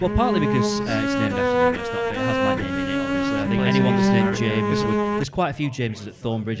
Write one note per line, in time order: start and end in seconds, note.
0.03 0.87 G#3
0.87 1.30 C#4
1.30 1.74 B3
1.75 2.14 A#3
2.14 2.58 C4
2.60 3.45 C#4
3.45 4.32 G3
4.35 5.22 G#3